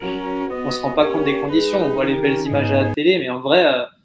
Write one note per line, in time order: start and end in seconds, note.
0.00 0.48 F#3
0.00 0.50 C#4
0.00 1.01 F#4
0.00 0.49 A#4
0.48 0.97 B3
0.48 0.99 D#5
0.97 1.49 A#3
0.97 1.47 C#4
0.97 1.51 G4
0.97 1.48 C#5
1.48 1.99 G#3
1.48 2.22 D#4
1.48 1.98 G#4
1.48 1.96 B4
1.96 2.48 D#3
1.96 2.45 G4
1.96 2.45 A#4
2.23 2.48 C#4
2.45 2.94 G#2
2.45 2.94 B3
2.45 2.94 D#4
2.45 2.94 G#4